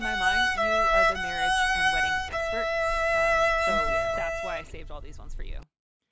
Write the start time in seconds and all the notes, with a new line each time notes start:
0.00 F#5
0.57 E5
1.14 F#5
2.32 E5